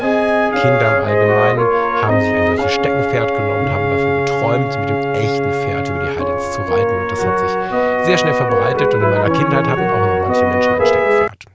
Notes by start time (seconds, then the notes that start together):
0.00 C4 G#4 D#5 G#5
0.52 C#4 C#5 F5
1.03 G#3 C5 D#5
1.28 F#4
1.55 A#3 F4 A#4 C#5
2.05 C4 D#4 G#4 D#5
2.57 C#4 F5
3.61 C#3
6.17 C#4 F4 C#5
6.66 A#3 A#4
7.17 F#3 F#4
7.70 B3 B4 D#5
8.48 A#3 C#5
8.74 G#3 B4
8.99 F#3 E4
9.13 D#4
9.23 E3 C#4 C#5
9.51 A#4
9.65 G#4
9.75 F#3 F#4 A#4
10.26 B3 B4 D#5
10.78 A#3 G#4 E5
11.03 G#3